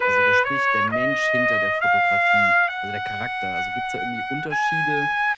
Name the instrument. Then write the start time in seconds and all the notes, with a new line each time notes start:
trumpet
0.00 B4
0.44 C#5
0.91 D#5
1.80 F5
2.68 F#5
4.49 G#5